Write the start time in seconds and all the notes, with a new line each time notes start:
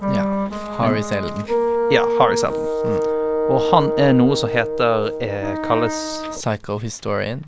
0.00 G3
0.49 G#3
1.47 A#3
2.46 D#3
5.40 D#4